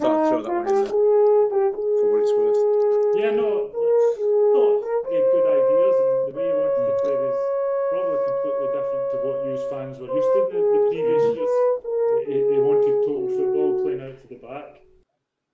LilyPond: \new Staff \with { instrumentName = "horn" } { \time 4/4 \tempo 4 = 137 dis'4 f'8 g'8 gis'4. g'8 | gis'1~ | gis'8 ais'4 gis'4. ais'8 c''8~ | c''2~ c''8 cis''4.~ |
cis''1~ | cis''2. c''4 | gis'4 ais'4 b'4 ais'4 | gis'2 fis'2 | }